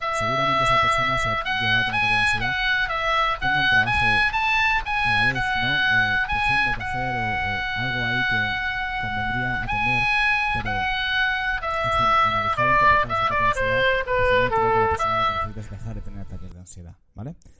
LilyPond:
\new Staff \with { instrumentName = "oboe" } { \time 4/4 \tempo 4 = 124 e''2. fis''4 | gis''4 fis''4 e''4 fis''4 | gis''4 a''4 gis''4 fis''4~ | fis''4 gis''4 fis''2~ |
fis''1 | gis''2 fis''2 | e''2 d''4 e''8 d''8 | c''4 b'4 a'4 e''4 | }